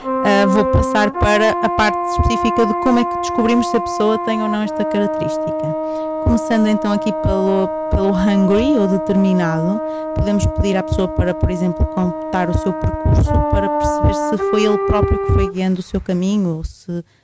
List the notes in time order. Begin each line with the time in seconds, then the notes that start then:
0.00 C4
1.13 F4
4.59 D#4
13.24 D4
14.38 G4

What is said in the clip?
Uh, vou passar para a parte específica de como é que descobrimos se a pessoa tem ou não esta característica. Começando então aqui pelo, pelo hungry ou determinado, podemos pedir à pessoa para, por exemplo, completar o seu percurso para perceber se foi ele próprio que foi guiando o seu caminho ou se